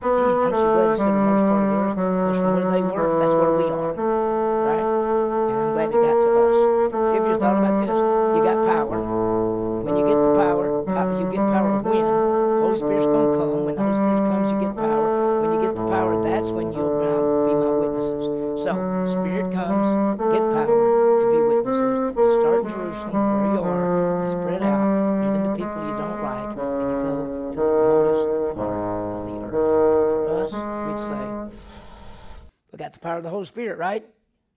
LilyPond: \new Staff \with { instrumentName = "bassoon" } { \time 4/4 \tempo 4 = 61 b8 a8 g4 fis4 e4 | a2 ais4 a8 g8 | a4 a,4 d4 fis8 g8 | a4 d4 g4 a4 |
a,4 d2 fis4 | g8 a8 ais4 c'8 ais8 gis8 g8 | f4 g4 gis4 cis4 | dis4 gis,4 dis4 gis4 | }